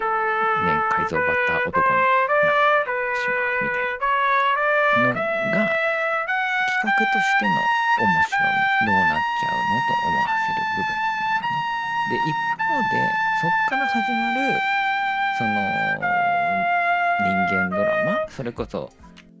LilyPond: \new Staff \with { instrumentName = "trumpet" } { \time 4/4 \tempo 4 = 105 a'2 b'4 c''4 | d''4 b'2 cis''4 | d''4 e''2 fis''4 | g''4 ais''4 a''8 g''4 a''8 |
ais''2 a''2 | ais''2 a''2 | g''1 | f''2. dis''4 | }